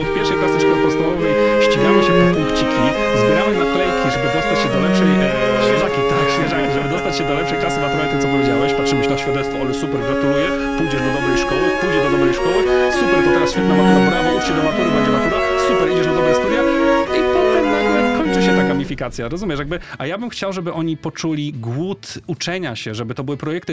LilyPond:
<<
  \new Staff \with { instrumentName = "violin" } { \time 4/4 \tempo 4 = 102 ais'2 c''4 cis''4 | dis''2 f''2 | dis''2 f''2~ | f''1~ |
f''4 cis''4 gis''2~ | gis''4 ais''8 gis''4. fis''4~ | fis''4 e''2 dis''4 | cis''4 dis''4 f''4 fis''4 | }
  \new Staff \with { instrumentName = "violin" } { \time 4/4 g'2 gis'2~ | gis'8 ais'8 c''4 cis''2~ | cis''4 c''4 cis''4 gis'4~ | gis'1~ |
gis'2. cis''4~ | cis''4. dis''8 cis''8 b'8 ais'4 | dis''2 cis''4 b'4~ | b'8 ais'8 b'2 ais'4 | }
  \new Staff \with { instrumentName = "viola" } { \time 4/4 dis'2. f'4 | dis'4 gis'2 ais'4~ | ais'4 gis'2 cis'4~ | cis'1~ |
cis'2~ cis'8 dis'8 f'8 fis'8 | gis'8 f'8 fis'4 f'4 cis'4 | dis'8 cis'8 b4 fis'2 | e'4 fis'4 gis'8 b8 cis'4 | }
  \new Staff \with { instrumentName = "cello" } { \time 4/4 dis2 gis4 g8 f8 | c'4 gis4 cis'8 c'8 ais8 gis8 | fis4 gis4 cis2~ | cis1~ |
cis4 cis'4. c'8 cis'8 dis'8 | f'8 cis'8 ais8 b8 cis'4 fis4 | b8 ais8 gis4 ais4 b4 | cis'4 b8 a8 gis4 fis4 | }
>>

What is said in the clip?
Od pierwszej klasy szkoły podstawowej ścigamy się po punkciki, zbieramy naklejki, żeby dostać się do lepszej... E, świeżaki. Tak, świeżaki, żeby dostać się do lepszej klasy maturalnej, tak co powiedziałeś. Patrzymy się na świadectwo, ale super, gratuluję, pójdziesz do dobrej szkoły, pójdzie do dobrej szkoły, super, to teraz świetna matura, brawo, ucz się do matury, będzie matura, super, idziesz na dobre studia i potem potem nagle kończy się ta gamifikacja, rozumiesz? Jakby, a ja bym chciał, żeby oni poczuli głód uczenia się, żeby to były projekty